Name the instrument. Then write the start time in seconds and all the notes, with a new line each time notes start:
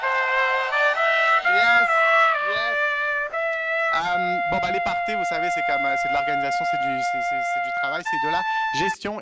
trumpet
0.02 C5
0.71 D5
0.95 E5
1.43 F5
1.88 E5
2.34 D5
3.32 E5
4.04 F5
8.04 A5